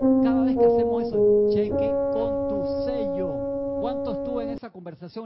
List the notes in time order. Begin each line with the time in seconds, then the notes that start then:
0.00 C4
0.56 A#3
1.11 G#3
1.70 C#4